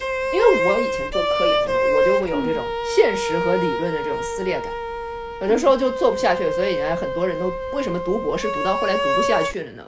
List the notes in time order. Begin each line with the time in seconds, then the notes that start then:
0.00 C5
1.12 D5
1.66 C5
2.26 A#4
5.61 C5
8.41 C#5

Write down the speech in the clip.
因为我以前做科研的时候，我就会有这种现实和理论的这种撕裂感，有的时候就做不下去。所以你看，很多人都为什么读博士读到后来读不下去了呢？